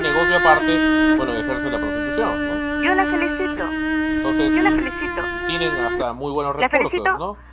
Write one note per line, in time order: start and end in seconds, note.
0.00 0.59 F4
0.59 1.17 D#4
1.17 3.57 D4
3.59 4.79 D#4
4.79 5.99 F4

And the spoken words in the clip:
negocio aparte, bueno, ejerce la prostitución, ¿no? Yo la felicito, Entonces, yo la felicito. tienen hasta muy buenos La recursos, felicito, ¿no?